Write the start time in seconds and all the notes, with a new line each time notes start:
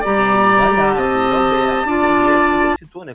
0.00 G3 G4 D5 A#5
0.93 C4 D#5 A5
1.84 D4 F4 D5